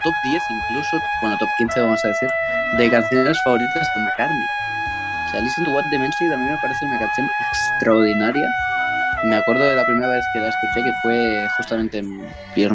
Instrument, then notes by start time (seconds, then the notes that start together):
trumpet
0.00 G#5
1.68 E5
3.33 F#5
4.17 G#5
7.90 E5
8.33 F#5
9.17 E5
10.02 F#5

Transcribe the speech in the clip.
top 10 incluso, bueno, top 15 vamos a decir, de canciones favoritas de McCartney. O sea, Listen to What Say también me parece una canción extraordinaria. Me acuerdo de la primera vez que la escuché, que fue justamente en Pierre